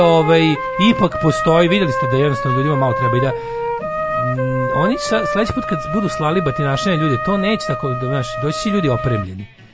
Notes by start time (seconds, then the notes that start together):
0.00 G#4
0.54 C5
1.10 D#5
1.65 C5
2.18 C#5
2.72 C5
3.27 A#4
3.80 D#5
4.36 C5
4.91 D5
5.43 D#5